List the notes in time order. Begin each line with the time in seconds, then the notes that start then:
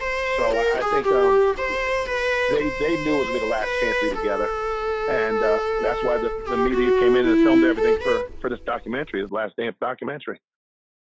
0.00 C5
0.52 A#4
0.81 G#4
1.03 G4
1.57 C5
2.06 B4
2.59 C5
3.62 B4
4.14 A4
6.46 G4
6.72 F#4
7.23 E4
7.77 A4
8.00 B4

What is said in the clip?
So I, I think um, they they knew it was gonna be the last chance to be together and uh, that's why the, the media came in and filmed everything for for this documentary, the Last Dance documentary.